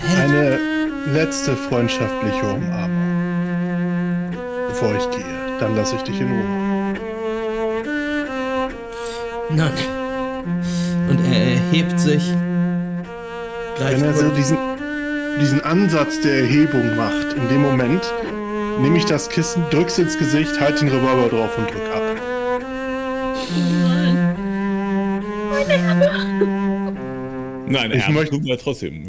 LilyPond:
\new Staff \with { instrumentName = "cello" } { \time 4/4 \tempo 4 = 69 f'8 dis'8 cis'4 c'4 f4~ | f4 b4 c'4 g4 | a4 d'8 c'8 ais4 c'4 | f2. ais4 |
c'4 d'4 dis'4 d'4 | c'8 ais8 gis4 ais4 dis'8 d'8 | c'8 ais8 a8 b8 c'4 f4 | g4 gis8 f8 g4 c4 | }